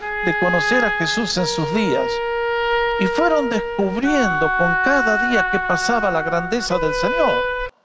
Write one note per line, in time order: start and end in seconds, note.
0.00 1.33 G#4
1.36 4.02 A#4
4.02 6.69 F#4
6.70 7.69 B4